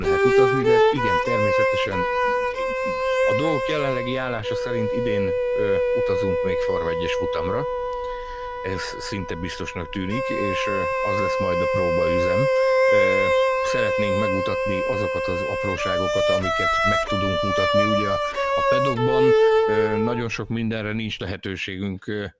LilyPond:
\new Staff \with { instrumentName = "violin" } { \time 4/4 \tempo 4 = 95 g'4 a'8 b'8 c''4 b'4 | c''2. b'4~ | b'1~ | b'1 |
c''1~ | c''1~ | c''4 d''4 e''4 d''4~ | d''4 cis''4 a'2 | }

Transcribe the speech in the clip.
lehet utazni, de igen, természetesen a dolgok jelenlegi állása szerint idén ö, utazunk még farvegyes futamra, ez szinte biztosnak tűnik, és az lesz majd a próbaüzem szeretnénk megmutatni azokat az apróságokat, amiket meg tudunk mutatni. Ugye a, pedokban nagyon sok mindenre nincs lehetőségünk,